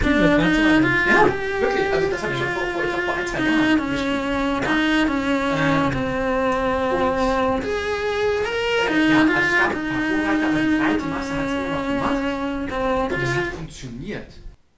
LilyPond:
\new Staff \with { instrumentName = "cello" } { \time 4/4 \tempo 4 = 142 d'4 dis'4 f'4 g'4~ | g'4 f'2. | dis'4 cis'2 dis'4 | cis'2 c'2~ |
c'2 gis'2 | ais'4 dis'4 f'4 dis'4~ | dis'2 cis'2~ | cis'2 c'4 f'4 | }